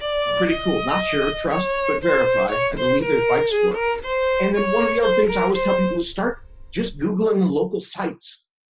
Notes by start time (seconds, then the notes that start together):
0.00 D5
0.48 D#5
1.51 C#5
2.01 C5
2.48 C#5
2.77 C5
3.01 A#4
3.50 G#4
3.73 A#4
4.03 C5
4.55 C#5
5.01 C5
5.27 A#4
5.53 C5